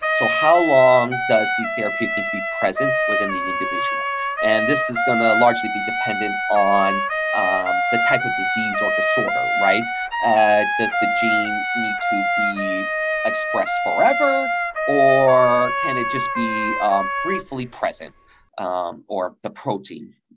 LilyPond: \new Staff \with { instrumentName = "trumpet" } { \time 4/4 \tempo 4 = 110 dis''4 e''4 fis''4 e''4~ | e''4 dis''4 cis''2 | dis''4 f''4 fis''2 | cis''4 dis''4 f''4 fis''4 |
dis''4 f''4 fis''8 ais''8 gis''4 | f''4 fis''4 f''4 dis''4~ | dis''4 f''2 dis''4 | cis''2 c''4 cis''4 | }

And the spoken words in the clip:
So how long does the therapeutic need to be present within the individual? And this is going to largely be dependent on um, the type of disease or disorder, right? Uh, does the gene need to be expressed forever, or can it just be um, briefly present, um, or the protein?